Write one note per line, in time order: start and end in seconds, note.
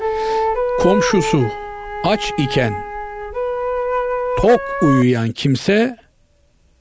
0.00 0.55 A4
0.55 1.09 B4
1.09 1.37 A4
1.38 3.33 G#4
3.33 4.45 B4
4.47 5.02 C#5